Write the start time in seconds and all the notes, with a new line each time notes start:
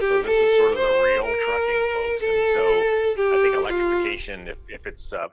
0.00 G4
0.26 A4
0.75 C5
1.22 A#4
2.20 A4
3.16 G4
3.69 F4